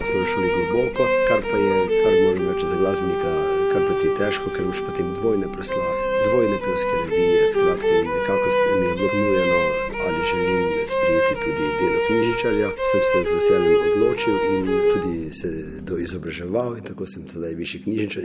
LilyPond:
\new Staff \with { instrumentName = "violin" } { \time 4/4 \tempo 4 = 127 ais'2 c''4 ais'4 | a'4 g'2.~ | g'1 | c''2 b'4 a'4 |
g'8 a'8 b'2 c''4~ | c''4 ais'2 c''4 | ais'2. c''4 | gis'2 ais'4 gis'4 | }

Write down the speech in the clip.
osnovni šoli globoko, kar pa je, kar moram reči za glasbenika, kar precej težko, ker imaš potem dvojne preslave, dvojne pevske revije. Skratka, in nekako mi je bilo ponujeno, ali želim sprijeti tudi delo knjižničarja. Sem se z veseljem odločil in tudi se doizobraževal, in tako sem sedaj višji knjižničar